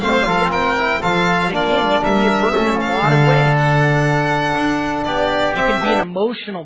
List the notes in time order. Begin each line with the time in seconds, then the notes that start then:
0.00 A3 C4 C5 F5
0.24 F3 F4 A4
0.49 C4 A#4 G5
0.78 E4
1.00 F3 F4 A4 F5
1.51 A#3 D4 F4 D5
2.01 G3 A#4 E5
2.51 A3 C#4 A4
2.80 F5
3.02 D3 D4
3.57 F#5
4.54 D4
5.03 B3 G4 D5
5.54 C4 E5
5.81 B3 D4